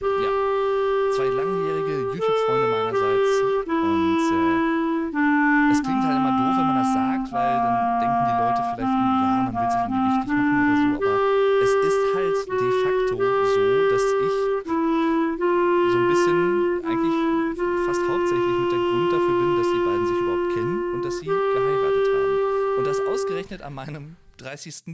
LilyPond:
\new Staff \with { instrumentName = "clarinet" } { \time 4/4 \tempo 4 = 82 g'2. a'4 | g'4 e'2 d'4 | c'2 ais2 | c'4 ais8 c'8 d'4 g'4~ |
g'4 fis'4 g'2 | e'4 f'2 e'4 | f'1~ | f'4 g'2. | }